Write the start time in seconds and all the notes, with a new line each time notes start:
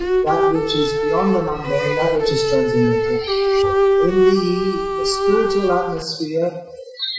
0.00 F#4
0.27 G4
0.54 A4
1.64 B4
2.19 A4
3.27 G4
4.08 F#4
4.34 G4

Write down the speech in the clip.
that which is beyond the mundane, that which is transcendental. In the spiritual atmosphere,